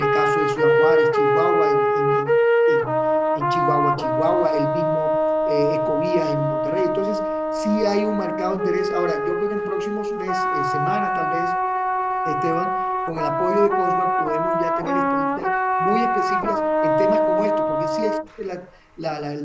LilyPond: \new Staff \with { instrumentName = "trombone" } { \time 4/4 \tempo 4 = 105 gis'4 ais'4 gis'2 | ais'4 dis'4 f'4 dis'4~ | dis'1~ | dis'2. gis'4~ |
gis'2 fis'2~ | fis'2. e'4 | fis'4 e'4 cis'4 fis'4~ | fis'8. e'16 dis'2. | }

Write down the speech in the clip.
el caso de Ciudad Juárez, Chihuahua, en, en, Chihuahua, Chihuahua, el mismo eh, Ecovía en Monterrey. Entonces, sí hay un marcado interés. Ahora, yo creo que en próximos meses, eh, semanas tal vez, Esteban, con el apoyo de Cosworth podemos ya tener estadísticas muy específicas en temas como estos, porque sí existe el